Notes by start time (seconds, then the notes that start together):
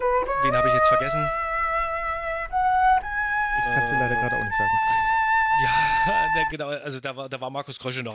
0.00 B4
0.26 C#5
0.51 D#5
0.99 E5
2.50 F#5
3.02 G#5
4.50 A5